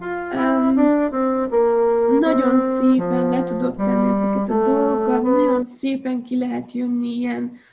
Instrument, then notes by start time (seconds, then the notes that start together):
bassoon
0.00 F4
0.36 E4
0.75 D4
1.11 C4
1.50 A#3
2.22 C4
2.97 F3
3.77 G3
4.48 A3
5.22 B3